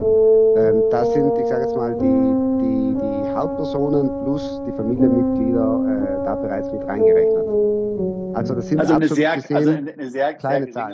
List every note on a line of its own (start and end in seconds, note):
0.00 0.98 A3
0.98 1.98 A#3
1.99 2.94 C4
2.94 4.94 C#4
4.99 5.99 C4
6.00 6.96 C#4
6.96 7.46 A3
7.46 7.96 G#3
7.96 8.96 F#3